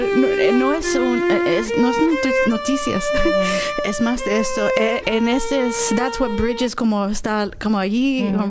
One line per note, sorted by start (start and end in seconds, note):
0.00 0.80 G4
0.82 1.66 F4
1.67 2.08 A#4
2.11 2.49 C5
2.49 4.16 D5
4.18 5.01 C5
5.03 6.68 A#4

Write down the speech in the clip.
Eh, no, es un, eh, es, no es noticias, es más de esto. Eh, en este, that's what bridges como está, como allí,